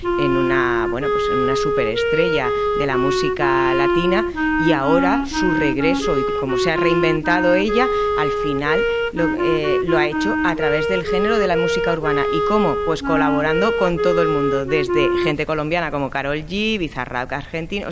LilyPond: \new Staff \with { instrumentName = "clarinet" } { \time 4/4 \tempo 4 = 125 f'2 gis'2 | ais'4 gis'4 fis'4 f'4~ | f'4 dis'4 cis'4 dis'4 | cis'8 gis'4 fis'8 f'4 dis'4 |
gis'2 ais'4 dis'8 f'8 | fis'8 f'8 dis'4 ais'4 gis'4 | ais'4 gis'2 cis'4 | ais'4 gis'4. fis'8 f'4 | }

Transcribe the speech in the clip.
en una, bueno, pues en una superestrella de la música latina y ahora su regreso y como se ha reinventado ella, al final lo, eh, lo ha hecho a través del género de la música urbana. ¿Y cómo? Pues colaborando con todo el mundo, desde gente colombiana como Carol G, Bizarrap argentino, o